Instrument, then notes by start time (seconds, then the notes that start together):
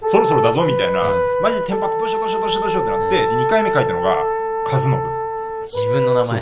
horn
0.01 A4
0.58 B4
1.70 A4
5.73 B4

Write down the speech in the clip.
そろそろだぞ、みたいな、うん。マジでテンパってどうしようどうしようどうしようどうしようってなって、で2回目書いたのが、和信。自分の名前。